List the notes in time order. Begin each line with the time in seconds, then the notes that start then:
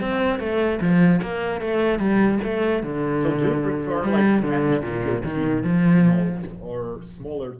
0.00 C4
0.39 A3
0.80 F3
1.22 A#3
1.60 A3
1.98 G3
2.43 A3
2.83 D3
4.02 G3
4.42 D3
4.82 A#2
5.24 D#3
5.62 F3